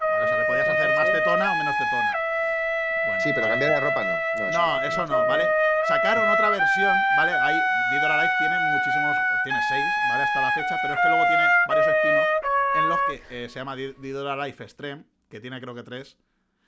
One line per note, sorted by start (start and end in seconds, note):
0.00 1.43 D#5
1.43 2.14 G#5
2.14 5.06 E5
5.10 5.83 D#5
5.83 6.56 E5
6.58 7.30 G5
7.30 9.49 F#5
9.49 10.58 G#5
10.58 10.95 F#5
10.95 11.68 F5
11.69 12.42 D#5
12.43 13.16 C#5